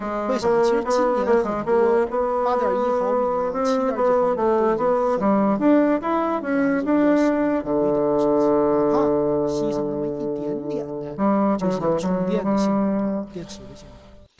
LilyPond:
\new Staff \with { instrumentName = "bassoon" } { \time 4/4 \tempo 4 = 145 gis4 ais4 b4 ais8 gis8 | ais4 b2.~ | b8 c'4 b4 a4 b8~ | b8 g4 d'4 e'4 cis'8~ |
cis'8 d'2 d4.~ | d1~ | d2. g4 | fis8 e8 fis4 g2 | }